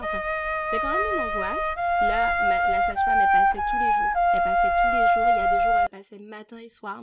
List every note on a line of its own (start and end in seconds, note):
0.01 1.76 D#5
1.76 2.93 F5
2.94 3.53 G5
3.56 4.14 G#5
4.14 5.87 F5